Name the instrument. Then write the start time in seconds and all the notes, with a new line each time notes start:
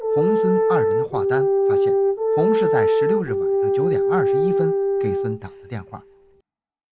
horn
0.00 A4
1.11 G4
2.16 A4
3.26 G4